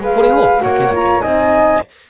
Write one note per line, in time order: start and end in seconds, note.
0.00 0.61 G#3
0.00 0.59 G#4
0.00 0.62 B4
0.00 0.61 F5
0.59 1.22 A#3
0.59 0.89 F#4
0.59 1.21 C#5
0.59 0.92 F#5
0.91 1.21 F4
0.91 1.20 A#5
1.20 1.82 C4
1.20 1.82 D#4
1.20 1.82 D#5
1.20 1.81 G#5